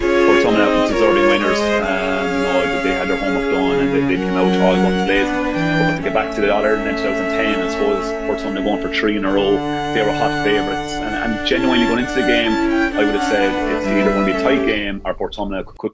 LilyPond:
<<
  \new Staff \with { instrumentName = "violin" } { \time 4/4 \tempo 4 = 130 cis''4 dis''4 cis''4 dis''4 | f''1~ | f''4 fis''2. | g''4 e''2.~ |
e''1 | fis''1~ | fis''4 a''4 fis''4 a''8 g''8 | fis''2 e''2 | }
  \new Staff \with { instrumentName = "violin" } { \time 4/4 gis'2 ais'8 cis''4 c''8 | cis''2. gis'4~ | gis'4 ais'2 b'4~ | b'4 a'2.~ |
a'1~ | a'1~ | a'1~ | a'4 b'2 a'8 g'8 | }
  \new Staff \with { instrumentName = "viola" } { \time 4/4 f'4 dis'4 f'4 gis'4~ | gis'2. cis'4~ | cis'2. d'4~ | d'4 cis'2.~ |
cis'1 | d'1~ | d'4 e'4 d'4 e'4 | d'2. cis'4 | }
  \new Staff \with { instrumentName = "cello" } { \time 4/4 cis'4 c'4 ais4 gis4 | cis'1 | cis4 fis2 b4 | e4 a2.~ |
a1 | d1 | d'4 cis'4 d'4 cis'4 | d'8 cis'8 b8 a8 g4 a4 | }
>>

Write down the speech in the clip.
Portumna deserving winners. Um, you know, they had their homework done and they, they came out all guns blazing. But to get back to the All Ireland in 2010, I suppose Portumna going for three in a row. They were hot favourites. And, and genuinely going into the game, I would have said it's either going to be a tight game or Portumna could,